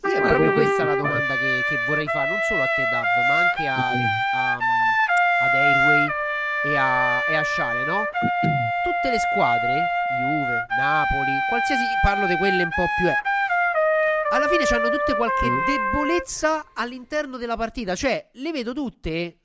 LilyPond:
\new Staff \with { instrumentName = "trumpet" } { \time 4/4 \tempo 4 = 118 g'2 d''2 | e''2 f''4 g''4~ | g''4 a''4 f''2 | d''1 |
f''1~ | f''4 g''2.~ | g''4 gis''4 g''8 f''8 dis''4 | d''2 c''2 | }